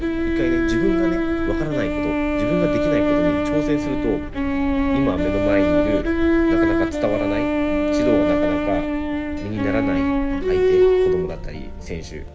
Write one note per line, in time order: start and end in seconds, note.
0.00 1.69 E4
1.69 4.30 D4
4.34 5.17 C#4
5.17 6.04 D4
6.04 6.91 E4
6.91 9.52 D4
9.56 10.42 C#4
10.42 11.28 F#4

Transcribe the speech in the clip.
一回ね自分がねわからないこと自分ができないことに挑戦すると今目の前にいるなかなか伝わらない指導がなかなか身にならない相手子供だったり選手